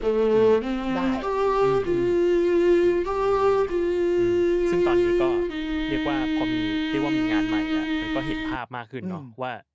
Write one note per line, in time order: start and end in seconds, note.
0.02 0.62 A3
0.62 1.22 C4
1.22 1.83 G4
1.85 3.05 F4
3.05 3.66 G4
3.69 5.49 F4
5.49 8.55 D#4